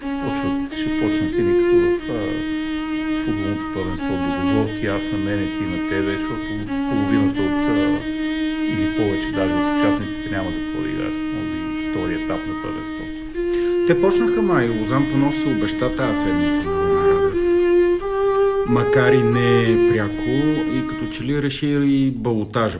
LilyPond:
\new Staff \with { instrumentName = "viola" } { \time 4/4 \tempo 4 = 90 cis'4 dis'4 f'4 dis'4~ | dis'2 cis'4 dis'4~ | dis'2 cis'4 d'4 | dis'2 d'4 dis'4~ |
dis'1 | f'2 dis'2 | d'4 g'4 f'4 g'4 | gis'4 g'8 f'8 dis'2 | }